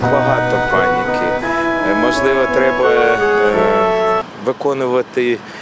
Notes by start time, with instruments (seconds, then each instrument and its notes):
0.00 tuba B2, trombone D#4, viola B4, clarinet F#5
0.70 tuba B3, trombone F#4
1.06 trombone D#4
1.41 tuba E4, trombone E4, clarinet G#5
1.76 tuba D#4
2.11 tuba C#4, viola C#5
2.48 tuba B3
2.81 tuba A3, trombone F#4, clarinet F#5
3.16 tuba G#3, trombone G#4
3.52 tuba F#3, trombone A4, clarinet E5